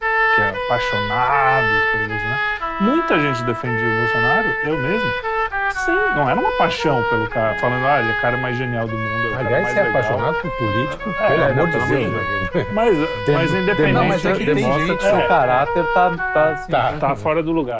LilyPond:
\new Staff \with { instrumentName = "oboe" } { \time 4/4 \tempo 4 = 115 a'4 b'4. a'4. | gis'4 e'2 a'4~ | a'4 b'4 a'8 g'8 fis'4 | b'4 ais'4 gis'2~ |
gis'4 cis''4 gis'4. ais'8 | c''4 cis''4 gis'4 cis''4 | b'1 | cis''8 b'8 ais'8 gis'8 ais'4 fis'4 | }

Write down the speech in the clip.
que é apaixonados pelo Bolsonaro. Muita gente defendia o Bolsonaro, eu mesmo, sem, não era uma paixão pelo cara, falando, ah, ele é o cara mais genial do mundo, é o Aliás, cara mais é legal. apaixonado por político, é, pelo é, amor de Deus. Né? Mas, de, mas independente... Não, mas é que demonstra gente, que seu é, caráter tá, tá, assim, tá, tá fora do lugar.